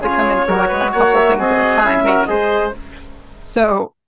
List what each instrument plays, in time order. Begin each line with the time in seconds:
0.00 bassoon C#3, trombone F4, oboe G#4, clarinet C#5
0.47 bassoon F#3, trombone F#4, oboe A#4
0.68 bassoon G#3, oboe B4
0.91 bassoon A#3, oboe C#5, clarinet F#5
1.13 clarinet E5
1.38 bassoon C4, oboe G#4, clarinet D#5
1.82 bassoon C#4, trombone E4, clarinet E5
2.04 trombone F#4, oboe A#4
2.24 bassoon G#3, trombone G#4, oboe C5, clarinet D#5